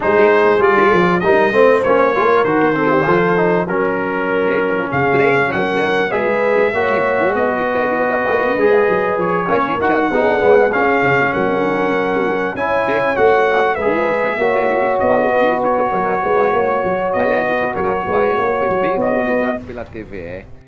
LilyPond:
<<
  \new Staff \with { instrumentName = "trumpet" } { \time 4/4 \tempo 4 = 98 c''4 d''4 dis''4 cis''4 | c''2 ais'2 | f''4 fis''4 e''2 | dis''2. cis''4 |
fis''4. f''4 fis''4.~ | fis''8 gis''4 fis''4 e''4.~ | e''8 dis''4 cis''2~ cis''8 | dis''4 cis''2 dis''4 | }
  \new Staff \with { instrumentName = "horn" } { \time 4/4 gis'2 ais'8 c''4 ais'8~ | ais'8 a'16 g'16 a'4 ais'2 | gis'4 ais'4 b'4 cis''4 | b'2.~ b'8 ais'8~ |
ais'8 gis'2 ais'4.~ | ais'8 cis''2 b'4 cis''8~ | cis''4 b'4 ais'8 b'8 cis''4~ | cis''8 b'8 ais'8 b'8 cis''4. b'8 | }
  \new Staff \with { instrumentName = "trombone" } { \time 4/4 dis'4 f'4 dis'8 c'8 cis'8 f'8 | fis'8 c'8 f'8 dis'8 cis'2~ | cis'2 gis'4 fis'4~ | fis'2 gis'4. cis'8 |
fis'8 dis'8 b8 cis'2~ cis'8~ | cis'8 e'4 fis'4 gis'4 fis'8~ | fis'1~ | fis'1 | }
  \new Staff \with { instrumentName = "tuba" } { \time 4/4 gis4 g8 f8 g8 a8 ais4 | dis4 f4 fis2 | cis4 fis4 gis4 ais4 | b4. ais8 gis8 fis8 f8 ais8 |
dis'8 b8 gis8 cis'8 cis8 fis4.~ | fis8 cis'4 a4 gis4 ais8~ | ais8 b4. fis8 gis8 ais8 fis8 | b4 fis8 gis8 ais8 fis8 b4 | }
>>